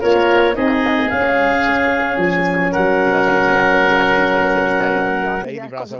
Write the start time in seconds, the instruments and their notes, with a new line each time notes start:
0.00 tuba A#3, horn F4, oboe A#4, clarinet C#5
0.53 tuba C4, horn D#4, oboe G#4, clarinet D#5
1.09 horn C#4, tuba C#4, clarinet F5
2.17 tuba F3, clarinet G#5
2.71 tuba F#3, oboe A#4, clarinet F#5